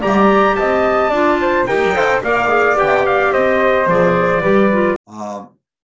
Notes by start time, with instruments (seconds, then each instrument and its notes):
0.00 double bass G3, clarinet G4, flute D5, trumpet A#5
0.55 double bass C4, flute D#5, trumpet A5
1.09 double bass D4, clarinet F4, flute D5
1.40 flute C5
1.66 double bass D#4, clarinet G4, flute A#4, trumpet G5
1.93 clarinet A4, flute C5
2.23 double bass A#3, clarinet A#4, flute D5, trumpet F5
2.48 clarinet G#4
2.75 double bass B3, clarinet G4, trumpet G5
3.06 trumpet F5
3.31 double bass C4, flute C5, trumpet D#5
3.86 double bass F3, clarinet G#4, trumpet D5
4.41 double bass G3, clarinet G4, flute B4
4.72 clarinet F4